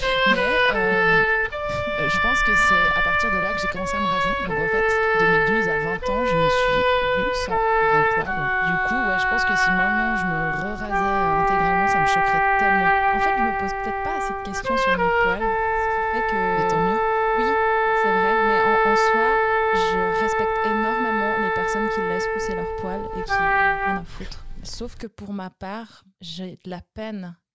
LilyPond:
\new Staff \with { instrumentName = "oboe" } { \time 4/4 \tempo 4 = 80 c''8 b'8 a'4 d''2~ | d''4 cis''4 a'2 | b'2 a'4 fis'4~ | fis'2~ fis'8 g'4.~ |
g'2.~ g'8 c''8 | ais'8 a'2.~ a'8~ | a'1~ | a'2. g'4 | }